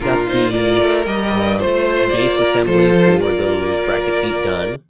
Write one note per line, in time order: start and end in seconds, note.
0.00 0.54 A#2
0.00 0.27 D4
0.00 0.52 F4
0.00 0.26 A#4
0.27 0.52 D#4
0.27 0.50 C5
0.50 0.80 A#3
0.50 1.05 F4
0.50 1.58 A#4
0.50 1.03 D5
0.80 1.06 A3
1.06 1.59 G3
1.06 1.59 G4
1.06 1.59 D#5
1.58 2.10 A3
1.58 4.76 F4
1.58 2.37 C5
1.58 2.09 C5
2.09 2.63 A#3
2.09 2.62 D5
2.37 2.63 A#4
2.66 3.19 F3
2.66 3.19 A4
2.66 3.19 C5
3.19 4.76 A#3
3.19 4.76 A#4
3.19 4.76 D5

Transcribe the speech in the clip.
got the uh, base assembly for those bracket feet done.